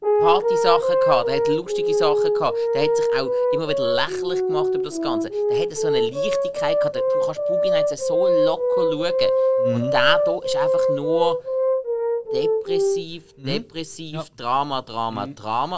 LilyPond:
\new Staff \with { instrumentName = "horn" } { \time 4/4 \tempo 4 = 147 gis'4 ais'4 c''4 ais'4 | gis'2 ais'2 | b'4 cis''4 fis'2 | e'4 gis'4 a'4 cis''4 |
d''4 c''4 d''4. c''8~ | c''4 b'4 c''2 | d''4. c''4. b'4 | c''4 ais'4 a'4 g'4 | }